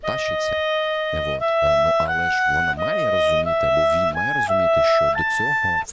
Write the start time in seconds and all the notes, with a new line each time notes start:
0.03 D#5
1.39 E5
2.07 F#5
2.76 D#5
3.44 E5
4.14 G#5
4.47 E5
5.14 A5